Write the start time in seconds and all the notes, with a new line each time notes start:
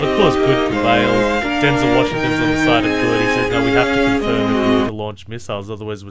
0.00 C4 D#4 G4 D#5
0.36 A#3
0.71 G#3 C5 F5
1.41 A#3 D4 A#4
2.11 D#3 D#4 G5
2.80 C4 G#4 G#5
3.50 C#4 F5
4.20 G#3 C4 D#5
4.53 F#4